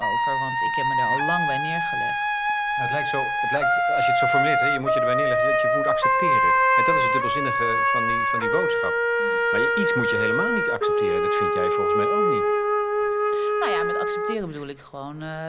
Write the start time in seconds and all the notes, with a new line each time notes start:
0.00 A#5
1.18 G#5
3.60 F5
4.84 D#5
6.02 C5
7.20 C#5
8.41 A#4
10.81 G#4